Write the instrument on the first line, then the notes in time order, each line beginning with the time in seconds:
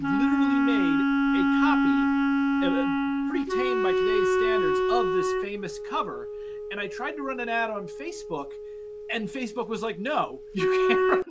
clarinet
0.00 C#4
3.47 F#4
5.44 G#4
10.56 F#4